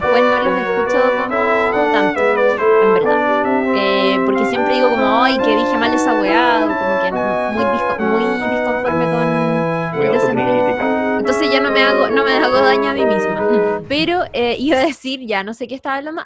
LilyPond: <<
  \new Staff \with { instrumentName = "trumpet" } { \time 4/4 \tempo 4 = 139 d''4 cis''4 d''4 e''4 | fis''4 e''8 d''8 c''4 d''4 | e''2 f''8 g''4.~ | g''8 a''2 gis''4 a''8~ |
a''8 gis''2 fis''4.~ | fis''8 gis''2~ gis''8 fis''8 a''8 | fis''2 e''4 dis''4 | cis''2 dis''4 b'4 | }
  \new Staff \with { instrumentName = "horn" } { \time 4/4 b'4. ais'8 b'4 a'4~ | a'4 b'4 a'4. g'8~ | g'2.~ g'8 c''8~ | c''4. b'2 cis''8~ |
cis''8 dis''4 cis''8 b'8 a'4 b'8~ | b'2. c''4 | b'4 a'8 gis'2 fis'8 | e'8 fis'8 gis'4 ais'4 gis'4 | }
  \new Staff \with { instrumentName = "trombone" } { \time 4/4 fis'2. e'4 | d'4 b4 e'4 d'4~ | d'8 c'2 d'4 e'8~ | e'8 f'4 fis'4 e'4.~ |
e'8 fis'4 f'4 cis'4 dis'8~ | dis'8 e'2.~ e'8 | d'4 dis'4 cis'4 c'4 | cis'8 dis'8 e'4 dis'2 | }
  \new Staff \with { instrumentName = "tuba" } { \time 4/4 b4 fis4 b4 cis'4 | d'4 gis4 a4 b4 | c'2~ c'8 b4 c'8~ | c'8 d'4 dis'4 e'8 dis'8 cis'8~ |
cis'8 b4 cis'4 fis4 b8~ | b8 e2~ e8 a4 | b4 c'4 cis'4 gis4 | a4 gis4 g4 gis4 | }
>>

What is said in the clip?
después no los escucho como tanto, en verdad. Eh, porque siempre digo como, ay, que dije mal esa weá, o como que muy, disco- muy disconforme con... Muy autocrítica. Entonces ya no me hago, no me hago daño a mí misma. Pero eh, iba a decir, ya no sé qué estaba hablando.